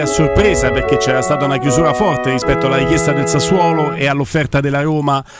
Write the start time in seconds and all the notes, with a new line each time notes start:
0.00 G#4 C#5 E5
0.06 C#4
0.40 B3
0.82 A3 F#4
1.23 F#3
1.62 B3 B4 D#5
2.41 E3 G#4 E5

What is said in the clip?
a sorpresa perché c'era stata una chiusura forte rispetto alla richiesta del Sassuolo e all'offerta della Roma